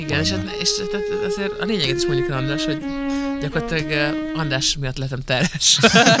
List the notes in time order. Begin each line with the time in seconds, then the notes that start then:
0.00 D#4
0.46 G#4
1.85 F4
2.34 D#4
2.80 C#4
3.51 A#3
3.76 D#4